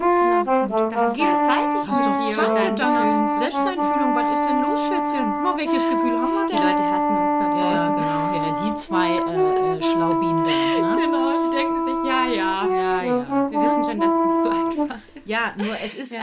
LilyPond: \new Staff \with { instrumentName = "saxophone" } { \time 4/4 \tempo 4 = 129 f'4 c'8 a8 ais8 d'4. | cis'4 a4 d'4. cis'8 | d'1 | e'2 d'2~ |
d'2. e'4 | fis'4 e'2.~ | e'2. fis'4 | b8 cis'8 d'4 e'4.~ e'16 d'16 | }